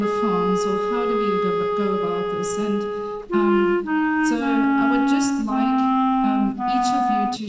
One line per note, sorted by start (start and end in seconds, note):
0.00 3.25 G#4
3.29 3.83 F4
3.83 4.37 D#4
4.37 5.46 C#4
5.46 6.55 C4
6.55 7.37 B3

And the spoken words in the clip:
the farms, or how do we go, go about this. And um, so I would just like um, each of you to